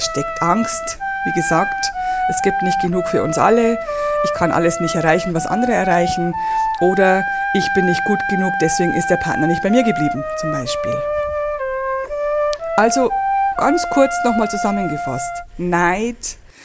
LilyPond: \new Staff \with { instrumentName = "flute" } { \time 4/4 \tempo 4 = 124 e''2 g''2 | fis''4 g''4 e''2 | d''4 e''2 fis''4~ | fis''4 a''4 g''2~ |
g''1 | f''4 dis''4 d''2 | c''4 d''4 e''8 f''8 g''4 | f''1 | }